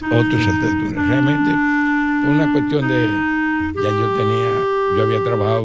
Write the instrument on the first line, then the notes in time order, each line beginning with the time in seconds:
clarinet
0.01 D#4
0.94 D4
2.79 D#4
3.73 G4